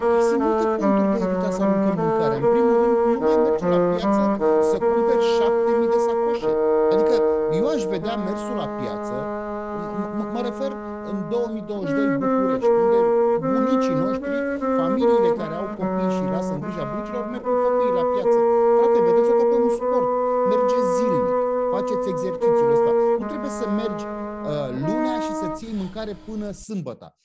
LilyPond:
\new Staff \with { instrumentName = "bassoon" } { \time 4/4 \tempo 4 = 75 ais8 a8 g8 fis8 g8 a8 ais4 | dis8 f8 g8 dis8 ais2 | dis2 gis2~ | gis2~ gis8. cis'8 c'8 ais16~ |
ais8. c'4 cis'8 c'8 ais8 gis8 fis16~ | fis8. gis4 b4 ais4~ ais16~ | ais8. b2.~ b16 | ais4 gis2 dis'4 | }